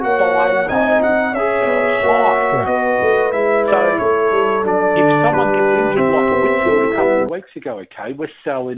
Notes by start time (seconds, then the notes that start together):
0.00 A#3 F#4 C#5 F#5
0.68 C4 D#4 D#5 G#5
1.02 F#5
1.32 C#4 G#4 C#5 E5
1.64 B3
2.02 A#3 F#4
2.65 B3 B4 D#5
3.01 A3
3.31 G#3 E4 E5
3.66 D5
3.98 A3 A4 C#5
4.31 G3
4.63 F#3 D4 D5
4.94 D3
5.29 G3 G4 B4
5.95 C4 E5
6.31 B3
6.61 A3 E4
6.96 G3 B3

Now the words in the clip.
buy low, sell high. Correct. So if someone gets injured like a Whitfield a couple of weeks ago, okay, we're selling